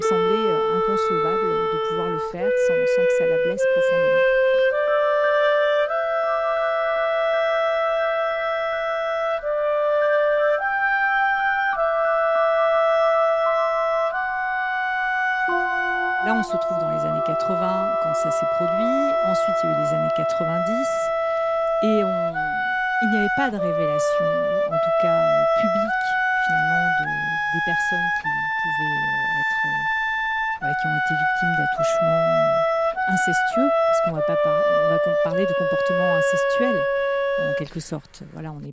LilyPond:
\new Staff \with { instrumentName = "clarinet" } { \time 4/4 \tempo 4 = 51 a'2 b'4 c''4 | d''4 e''2. | d''4 g''4 e''2 | fis''2 e''2~ |
e''2. fis''4 | d''4 e''4 fis''4 gis''4 | a''2 fis''4 e''4 | fis''8 e''8 d''4 cis''2 | }